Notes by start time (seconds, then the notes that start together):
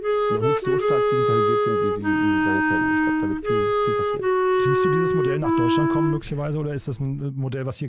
0.00 G#4
0.39 A4
0.62 F#4
0.79 G#4
1.99 D#4
3.42 G#4
4.19 F#4
5.39 E4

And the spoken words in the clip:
noch nicht so stark digitalisiert sind, wie sie, wie sie sein können. Ich glaube, da wird viel, viel passieren. Siehst du dieses Modell nach Deutschland kommen möglicherweise oder ist das ein Modell, was hier